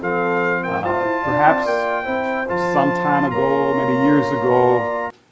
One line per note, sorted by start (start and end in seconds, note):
0.00 0.83 F3
0.00 0.83 C4
0.00 0.61 A4
0.00 0.63 F5
0.63 0.82 A#4
0.63 0.84 G5
0.82 1.01 F4
0.82 2.04 F4
0.82 1.22 C5
0.82 1.66 A5
1.01 1.21 E4
1.22 1.45 D4
1.22 2.03 D5
1.45 1.65 C4
1.65 2.06 A#3
1.65 2.47 G5
2.03 2.47 C4
2.03 2.45 E4
2.03 3.26 C5
2.48 3.31 F3
2.48 5.10 F4
2.48 3.30 A5
3.30 5.10 A#3
3.30 4.68 C#5
3.30 5.10 A#5
4.68 5.09 D5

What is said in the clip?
Uh, perhaps some time ago, maybe years ago,